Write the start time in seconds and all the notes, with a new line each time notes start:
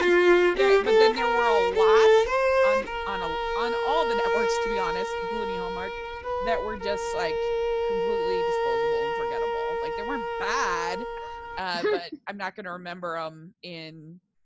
0.00 F4
0.56 G4
0.85 A4
1.16 A#4
1.74 A4
2.26 C5
2.86 A#4
6.22 B4
6.78 A#4